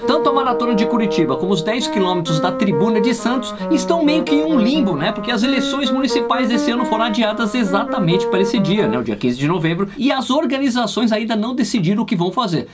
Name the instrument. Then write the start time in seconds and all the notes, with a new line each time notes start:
bassoon
0.00 A#3
0.47 D#3
1.79 D#4
2.24 C4
2.69 A#3
3.17 G#3
3.58 F#3
4.04 F3
4.25 D#3
4.48 F3
4.73 F#3
4.94 G#3
5.40 C#4
5.83 C4
6.08 A#3
6.30 C4
6.50 D4
6.76 D#4
7.19 G#3
7.63 C#4
7.85 C4
8.08 A#3
8.54 G3
8.75 A3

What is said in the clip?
Tanto a maratona Maratona de Curitiba, como os 10 quilômetros da Tribuna de Santos, estão meio que em um limbo, né? Porque as eleições municipais desse ano foram adiadas exatamente para esse dia, né? O dia 15 de novembro, e as organizações ainda não decidiram o que vão fazer.